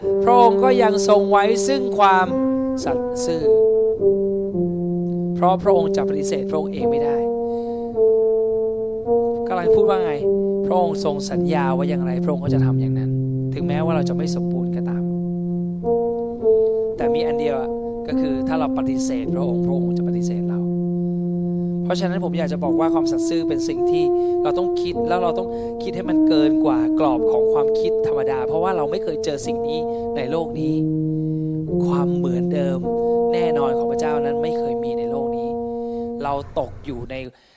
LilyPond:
\new Staff \with { instrumentName = "tuba" } { \time 4/4 \tempo 4 = 53 g2 c'8 b8 a8 g8 | f4 g4 ais4 a4 | ais8 a8 g4 f4 c4 | f2 ais8 a8 ais4 |
c'4 f2. | e'4 f'4 ais4 dis'4 | a2 ais4 dis4 | f4 ais2. | }